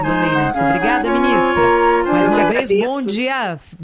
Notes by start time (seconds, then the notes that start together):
0.00 G#3 D#4 C5 G#5
0.33 F#5
0.53 C#3 C#4 G#4 F5
0.78 D#4 F#5
1.03 C#4 F4 C#5 G#5
1.29 C4
1.54 A#3 A#5
2.04 D4 C5 G#5
2.30 B4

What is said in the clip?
Bandeirantes. Obrigada, ministra. Mais Eu uma vez, bom dia